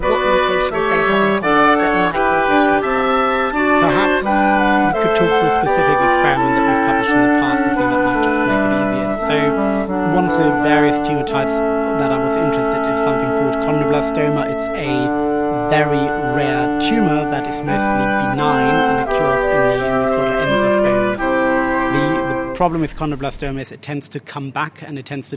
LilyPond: <<
  \new Staff \with { instrumentName = "flute" } { \time 4/4 \tempo 4 = 85 d''4 e''4 fis''4 g''4 | a''2 g''8 fis''8 e''8 fis''8 | g''4 a''8 g''8 fis''2 | e''2 fis''2 |
e''1~ | e''4 fis''2.~ | fis''4 g''4 fis''4 e''8 d''8 | e''4 d''4 c''2 | }
  \new Staff \with { instrumentName = "oboe" } { \time 4/4 b'4 cis''4 d''8 cis''8 b'4 | e''4 d''8 c''8 b'4 c''4 | d''4 a'2 b'4~ | b'4 a'2.~ |
a'1~ | a'1~ | a'4 b'4 c''4 g'4~ | g'8 c''4 b'8 g'2 | }
  \new Staff \with { instrumentName = "clarinet" } { \time 4/4 fis'4 g'4 a'4 g'4~ | g'4 fis'4 d'4 a'4 | g'8 f'8 e'4 d'2~ | d'4 cis'4 d'2 |
cis'1~ | cis'4 d'2.~ | d'2 c'4 g'4~ | g'4 f'4 e'2 | }
  \new Staff \with { instrumentName = "bassoon" } { \time 4/4 b4 a8 g8 d'4 e'8 d'8 | c'4 d'4 g4 a4 | b4 cis'4 d'8 cis'8 b8 a8 | g4 a8 g8 fis8 e8 d4 |
a1~ | a4 d2.~ | d4 g4 a4 b4 | c'4 g4 c2 | }
>>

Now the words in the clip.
what mutations they have in common that might cause this cancer? Perhaps we could talk through a specific experiment that we've published in the past. I think that might just make it easier. So, one of the various tumor types that I was interested in is something called chondroblastoma. It's a very rare tumor that is mostly benign and occurs in the in the sort of ends of bones. The, the problem with chondroblastoma is it tends to come back and it tends to